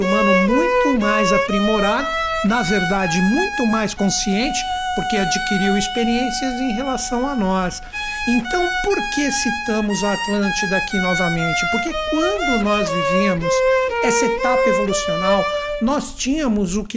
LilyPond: \new Staff \with { instrumentName = "violin" } { \time 4/4 \tempo 4 = 121 cis''4 b'4 cis''4 dis''4 | e''4 fis''4 gis''2 | fis''1~ | fis''1 |
gis''4 fis''4 gis''2 | ais''4 gis''4 fis''4 f''4 | dis''4 f''8 dis''8 cis''4 c''4 | ais'4 c''4 d''2 | }